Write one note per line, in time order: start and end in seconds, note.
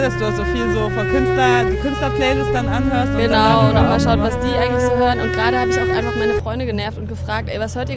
0.00 0.86 F4
0.86 1.71 F#4
1.71 2.56 G#4
2.57 4.28 C#4
4.28 5.12 B3
5.12 5.97 F#4
5.99 6.39 G#4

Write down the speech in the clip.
dass du so viel so von Künstler, die Künstler-Playlist dann anhörst. Genau, und dann und dann mal schaut, was die eigentlich so hören. Und gerade habe ich auch einfach meine Freunde genervt und gefragt, ey, was hört ihr